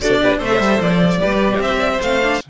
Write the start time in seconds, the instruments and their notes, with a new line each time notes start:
0.01 cello D4, viola F#4, violin A4 D5
0.20 viola G4, violin B4
0.37 cello A3, viola A4, violin C5
0.44 violin E5
0.59 cello G3
0.80 cello F3, violin D5
1.18 cello G3, viola G4, violin B4
1.58 cello C4, violin C5 E5
1.79 violin D5
1.92 violin C5
2.01 cello A3, viola C4, violin F5
2.22 viola D4